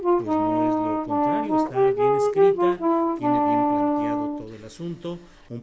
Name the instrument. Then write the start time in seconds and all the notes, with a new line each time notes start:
saxophone
0.00 F4
0.23 D#4
1.06 D4
1.46 D#4
1.72 G4
1.93 G#4
2.32 G4
2.53 F4
2.77 E4
3.18 D4